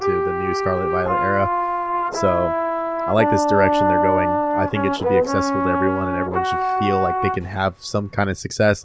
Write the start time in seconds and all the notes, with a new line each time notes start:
0.00 G4
1.07 F4
2.13 E4
3.17 D4
4.73 C#4
5.02 B3
5.25 C#4
6.34 F#4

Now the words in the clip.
to the new Scarlet Violet era. So I like this direction they're going. I think it should be accessible to everyone, and everyone should feel like they can have some kind of success.